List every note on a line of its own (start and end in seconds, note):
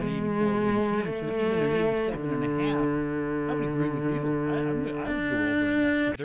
0.00 1.05 G#3
1.05 2.12 A3
2.13 5.06 D3
5.06 6.13 D4